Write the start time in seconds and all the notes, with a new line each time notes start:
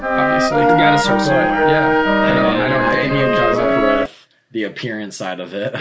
0.00 C4 G4 D#5
0.50 A#3 D4 A#4 F5
0.79 G#3
1.02 G3 D#4 G5
1.27 F3 G#4
1.54 D#3 A#4
2.03 G3 D#5
2.54 G#3 G#4 C5
3.05 G#4 C5 D#5
3.56 C#4 C#5 E5